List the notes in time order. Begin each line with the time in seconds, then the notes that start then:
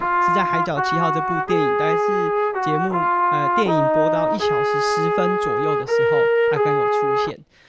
0.00 F4
0.76 F#4
1.48 G#4
2.54 F#4
2.93 F4
3.67 D#4
4.39 G#4
5.87 A#4
6.55 G#4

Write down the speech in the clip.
是在海角七号这部电影，大概是节目呃电影播到一小时十分左右的时候，阿甘有出现。